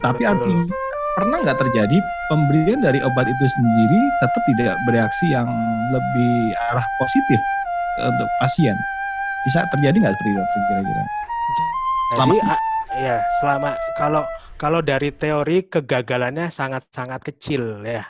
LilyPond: \new Staff \with { instrumentName = "flute" } { \time 4/4 \tempo 4 = 133 ais'4. c''8 d''4 c''4 | f''2 g''2 | f''2 g''2 | f''2. g''4~ |
g''4 f''2 g''4~ | g''2 gis''4 f''4 | g''8 gis''8 ais''4 c'''4 a''4~ | a''8 g''8 f''4 e''2 | }